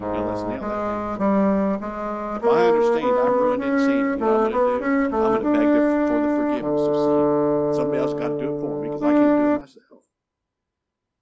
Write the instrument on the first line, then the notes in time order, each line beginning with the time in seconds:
bassoon
0.00 G#2
0.60 G#3
1.18 G3
1.80 G#3
2.41 A#3
3.00 B3
3.57 C#4
4.20 A3
4.51 B3
4.79 C#4
5.11 A3
5.41 D4
6.60 D3
8.99 D4